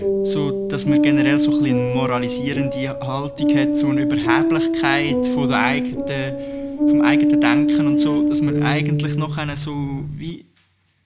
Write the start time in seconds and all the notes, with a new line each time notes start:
0.00 G3
0.84 D4
1.67 B3
2.55 C#4
3.38 D4
4.23 E4
5.08 B3
5.95 C#4
6.77 D4
8.46 D3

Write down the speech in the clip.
so, dass man generell so ein eine moralisierende Haltung hat, so eine Überheblichkeit von der eigenen, vom eigenen Denken und so, mhm. dass man eigentlich noch eine so wie